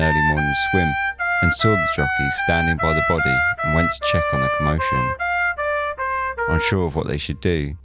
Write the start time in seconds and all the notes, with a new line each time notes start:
0.00 A5
0.36 G5
1.18 F5
1.59 E5
1.97 F#5
2.36 G5
2.78 E5
3.17 F5
3.57 E5
4.01 D5
4.78 C5
5.19 F5
5.56 D5
5.98 C5
6.37 A#4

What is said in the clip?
early morning swim and saw the jockeys standing by the body and went to check on the commotion. Unsure of what they should do,